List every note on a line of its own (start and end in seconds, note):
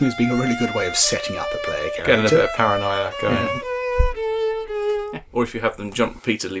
0.00 1.02 F5
1.02 2.05 D5
2.11 2.57 E5
2.57 3.08 D5
3.11 3.62 C#5
3.62 4.14 B4
4.14 4.66 A4
4.67 5.19 G#4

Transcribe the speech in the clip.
me as being a really good way of setting up a player character. getting a bit of paranoia going. Yeah. Or if you have them jump repeatedly